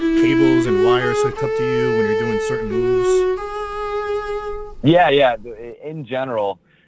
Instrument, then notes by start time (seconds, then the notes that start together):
viola
0.00 E4
0.65 F#4
1.00 G#4
1.36 A4
2.70 F#4
3.37 G#4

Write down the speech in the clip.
cables and wires hooked up to you when you're doing certain moves? Yeah, yeah. In general,